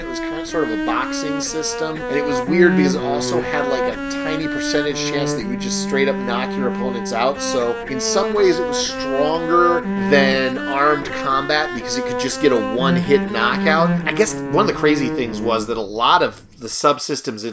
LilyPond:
\new Staff \with { instrumentName = "cello" } { \time 4/4 \tempo 4 = 122 e'4 dis'4 cis'4 ais4 | b4 fis4 b,4 b4 | cis'4 d'4 d4 g4~ | g2. c'8 ais8 |
a4 b4 c'4 b4 | g4 c'8 d'8 e'8 c'8 f'4 | b4 c'4 f8 g8 gis8 g8 | f8 dis8 cis4 dis4 gis,4 | }